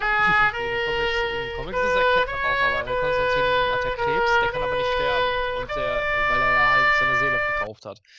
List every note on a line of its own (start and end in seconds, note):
0.00 0.52 G#4
0.52 1.66 A#4
1.71 2.26 B4
2.26 2.83 C#5
2.86 3.97 B4
3.97 4.52 A#4
4.52 5.65 B4
5.68 7.66 D5